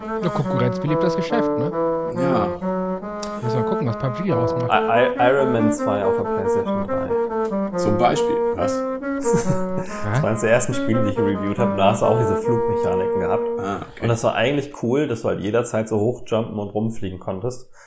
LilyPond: \new Staff \with { instrumentName = "bassoon" } { \time 4/4 \tempo 4 = 140 a8 gis8 fis4 e4 d4 | e4 f4 fis4 gis4 | a4 gis4 e4 a8 b8 | cis'8 a8 d'8 c'8 ais8 a8 ais8 g8 |
c'8 ais8 a8 g8 f4 ais4 | c'4 cis'8 ais8 fis4 gis4~ | gis4 cis'8 c'8 ais8 gis8 g4 | a4 ais2. | }